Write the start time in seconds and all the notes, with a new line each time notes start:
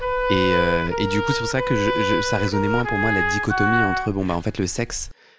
0.00 B4
0.90 A#4
1.56 B4
2.52 A#4
2.83 G#4
3.48 F#4